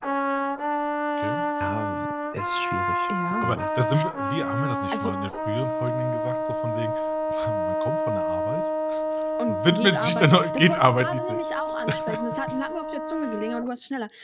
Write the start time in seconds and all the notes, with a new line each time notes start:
0.03 C#4
0.58 D4
2.37 F4
3.56 D#4
4.14 C#4
5.34 D#4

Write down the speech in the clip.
Okay. ja, es ist schwierig. Ja. Aber da sind wir, Lia, haben wir das nicht Also- schon mal in den früheren Folgen gesagt, so von wegen, man kommt von der Arbeit Und widmet geht sich arbeiten. dann noch- Das geht wollte Arbeit ich gerade nämlich auch ansprechen. Das hat, hat mir auf der Zunge gelegen, aber du warst schneller.